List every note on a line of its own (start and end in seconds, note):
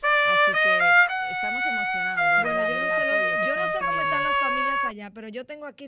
0.02 0.53 D5
0.53 0.80 D#5
0.80 1.07 F5
1.08 2.16 F#5
2.16 2.44 F5
2.44 3.80 D#5
3.80 4.89 C#5